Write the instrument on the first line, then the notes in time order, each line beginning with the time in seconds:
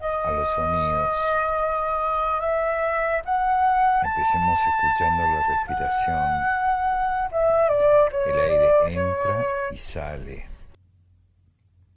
flute
0.00 D#5
2.40 E5
3.25 F#5
4.03 A5
5.67 F#5
7.31 E5
7.68 D5
8.11 C#5
8.48 D5
8.94 C#5